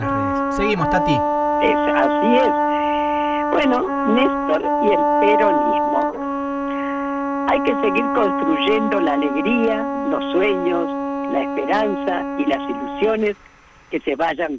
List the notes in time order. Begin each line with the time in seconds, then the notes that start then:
0.00 C#4
0.78 D4
3.85 C#4
4.61 D4
6.14 C#4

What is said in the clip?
las redes. Seguimos, Tati. Es, así es. Bueno, Néstor y el peronismo. Hay que seguir construyendo la alegría, los sueños, la esperanza y las ilusiones que se vayan